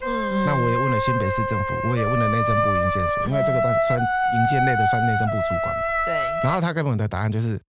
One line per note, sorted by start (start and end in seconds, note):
0.00 1.95 C5
1.95 3.27 D5
3.31 3.96 E5
3.96 5.26 F#5
5.26 6.58 E5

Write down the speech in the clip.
嗯，那我也问了新北市政府，我也问了内政部营建所，因为这个算算营建类的，算内政部主管嘛。对。然后他给我们的答案就是，